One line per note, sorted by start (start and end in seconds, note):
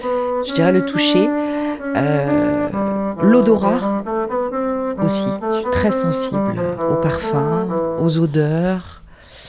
0.00 0.45 B3
0.46 0.91 C#4
0.91 1.78 D4
1.78 2.23 C#4
2.26 2.71 D4
2.71 3.15 G3
3.15 3.60 E3
3.61 3.79 F3
3.79 4.02 G3
4.05 4.27 A3
4.28 4.50 B3
4.50 4.95 C4
4.96 5.40 G3
5.40 5.62 A3
5.63 5.85 B3
5.87 6.31 C4
6.31 6.54 G3
6.56 6.75 F3
6.75 7.21 E3
7.21 7.66 A3
7.67 8.12 E3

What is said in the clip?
Je dirais le toucher. L'odorat aussi. Je suis très sensible aux parfums, aux odeurs,